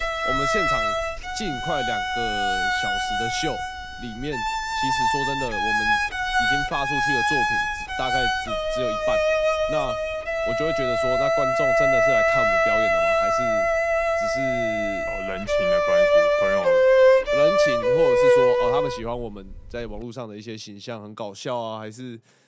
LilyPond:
\new Staff \with { instrumentName = "violin" } { \time 4/4 \tempo 4 = 101 e''2 fis''2~ | fis''2.~ fis''16 a''8.~ | a''4~ a''16 gis''4 fis''4 gis''8.~ | gis''4~ gis''16 fis''4 dis''4.~ dis''16~ |
dis''4~ dis''16 e''2~ e''8.~ | e''1~ | e''2 d''2 | c''4 d''4 b'2 | }